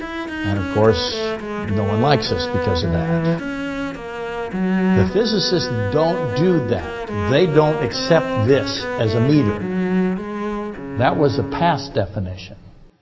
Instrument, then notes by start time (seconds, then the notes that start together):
cello
0.00 E4
0.28 D#4
0.56 C#4
0.85 B3
1.11 A3
1.39 G#3
1.69 A3
2.26 B3
2.82 E3
3.38 C#4
3.94 A#3
4.52 F#3
5.08 B3
6.79 A#3
7.07 G#3
7.34 A#3
7.92 C4
8.49 C#4
8.79 B3
9.03 A3
9.33 G#3
9.60 F#3
10.17 G#3
10.76 C#3